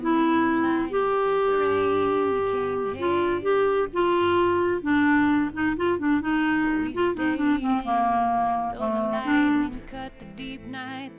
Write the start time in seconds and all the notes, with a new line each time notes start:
0.00 E4
0.90 G4
2.98 F4
3.42 G4
3.93 F4
4.81 D4
5.53 D#4
5.76 F4
5.98 D4
6.21 D#4
6.93 F4
7.14 D#4
7.36 D4
7.60 C4
7.84 A#3
8.76 A3
9.23 D4